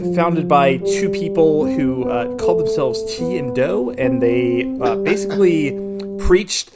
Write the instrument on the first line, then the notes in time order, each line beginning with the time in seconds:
tuba
0.00 F3
0.80 G3
1.60 C4
2.01 B3
2.39 A3
3.18 B3
4.01 C4
4.78 G3